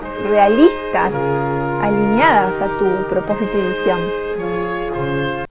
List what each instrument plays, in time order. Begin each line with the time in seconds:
0.00 double bass G#3, flute D#4, viola G#4, oboe C5
1.09 double bass C#3, flute F4, oboe A#4
2.19 double bass D#3, flute D#4, viola G4
3.27 double bass G#3, viola G#4, oboe C5
4.36 double bass F3, flute F4, oboe C#5
4.93 double bass C#3, oboe C5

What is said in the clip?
realistas alineadas a tu propósito y visión.